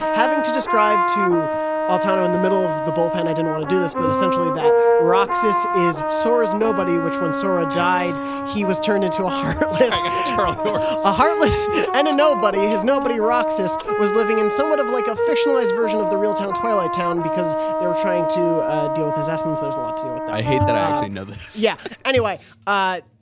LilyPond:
\new Staff \with { instrumentName = "trombone" } { \time 4/4 \tempo 4 = 91 dis'4 f'4 dis'2~ | dis'4. cis'8 c'4 ais4 | f'4 dis'4 cis'2~ | cis'4 dis'4 cis'8 dis'8 f'4 |
dis'4 gis'4 fis'8 f'8 dis'8 cis'8 | dis'4 gis'2 ais'4 | dis'4 f'4 dis'2~ | dis'2. d'4 | }